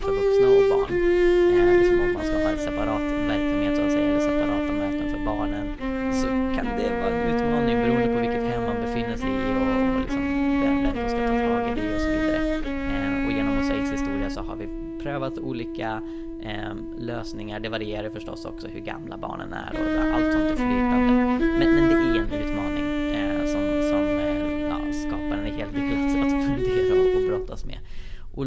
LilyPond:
\new Staff \with { instrumentName = "viola" } { \time 4/4 \tempo 4 = 70 g'4 f'4. dis'8 d'4~ | d'2~ d'8. c'4 ais16~ | ais2~ ais8. c'4 cis'16~ | cis'8. ais4 dis'4 cis'4~ cis'16~ |
cis'8. e'2.~ e'16~ | e'2. dis'4 | b4 e'4 d'2~ | d'2 cis'4 fis'4 | }